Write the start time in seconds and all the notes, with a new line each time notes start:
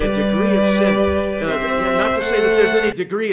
0.00 G3 G4 B4 D5
1.46 C4 C5 E5
2.18 A3 A4 F#5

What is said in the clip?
a degree of sin, uh, you know, not to say that there's any degree